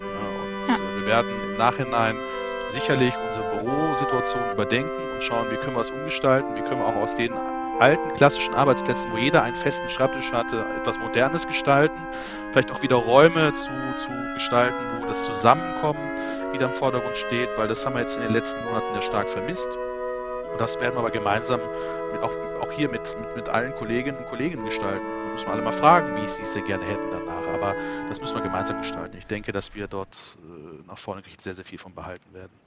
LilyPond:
<<
  \new Staff \with { instrumentName = "flute" } { \time 4/4 \tempo 4 = 66 d''2 e''4 f''4 | g''8 f''8 e''2 f''4 | g''4 a''2 g''4~ | g''4. gis''2~ gis''8~ |
gis''8 fis''4 e''4 dis''4 e''8~ | e''8 fis''8 e''8 dis''4 e''4.~ | e''2. cis''4 | d''4 cis''4 b'4 a'4 | }
  \new Staff \with { instrumentName = "oboe" } { \time 4/4 b'2 c''2 | d''4 c''2 a'4 | c''1~ | c''2~ c''8 cis''8 dis''8 e''8~ |
e''8 cis''8 dis''8 gis'8 ais'8 c''4 cis''8~ | cis''4. b'2~ b'8~ | b'2. a'4~ | a'2 gis'4 e'4 | }
  \new Staff \with { instrumentName = "clarinet" } { \time 4/4 g'2. a'4 | g'2. f'4 | e'4 f'2 e'4~ | e'4. dis'8 fis'8 e'8 dis'8 cis'8~ |
cis'4 dis'8 e'8 fis'8 gis'4.~ | gis'8 fis'2 gis'4.~ | gis'2. e'4 | d'4 e'4. d'8 cis'4 | }
  \new Staff \with { instrumentName = "bassoon" } { \time 4/4 g2 c'8 b8 a4 | b4 c'2 d'4 | c'8 ais8 a8 g8 f4 c'4~ | c'4. gis4 cis'4. |
b8 ais8 c'8 cis'4 gis4 cis'8~ | cis'8 ais4 b4 e4.~ | e2. a8 gis8 | fis4 cis8 d8 e4 a,4 | }
>>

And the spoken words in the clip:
Mhm. Ja, und ja. Äh, wir werden im Nachhinein sicherlich unsere Bürosituation überdenken und schauen, wie können wir es umgestalten, wie können wir auch aus den alten klassischen Arbeitsplätzen, wo jeder einen festen Schreibtisch hatte, etwas Modernes gestalten, vielleicht auch wieder Räume zu, zu gestalten, wo das Zusammenkommen wieder im Vordergrund steht, weil das haben wir jetzt in den letzten Monaten ja stark vermisst. Und das werden wir aber gemeinsam mit, auch, auch hier mit, mit, mit allen Kolleginnen und Kollegen gestalten. Da müssen wir alle mal fragen, wie sie es denn gerne hätten danach. Aber das müssen wir gemeinsam gestalten. Ich denke, dass wir dort äh, nach vorne sehr, sehr viel von behalten werden.